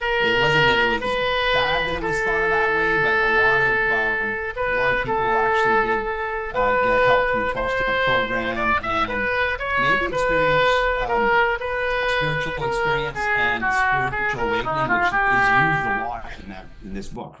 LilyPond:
\new Staff \with { instrumentName = "oboe" } { \time 4/4 \tempo 4 = 119 ais'2 b'2 | a'1~ | a'4 b'4 a'2~ | a'4 b'2 c''4~ |
c''4 d''8 e''8 b'4 cis''4 | b'2 ais'4 b'4~ | b'4 ais'4 gis'4 fis'4 | gis'8 ais'8 dis'8 f'8 g'2 | }